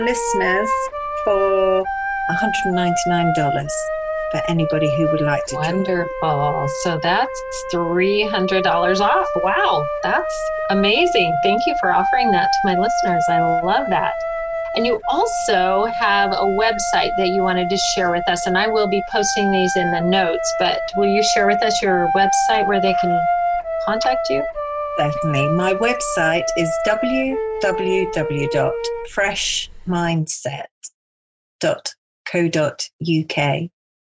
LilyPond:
\new Staff \with { instrumentName = "flute" } { \time 4/4 \tempo 4 = 66 ais'8 c''8 d''4 g''4 f''4 | dis''4 d''4 c''2~ | c''4 d''2 dis''4 | f''4 g''4 f''4 e''4~ |
e''8 f''2.~ f''8~ | f''4 g''4 e''4 f''4 | g''4 f''4 e''4 d''4~ | d''4 e''4 a'4 ais'4 | }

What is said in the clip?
listeners for $199 for anybody who would like to wonderful join. so that's $300 off wow that's amazing thank you for offering that to my listeners i love that and you also have a website that you wanted to share with us, and I will be posting these in the notes. But will you share with us your website where they can contact you? Certainly. My website is www.freshmindset.co.uk.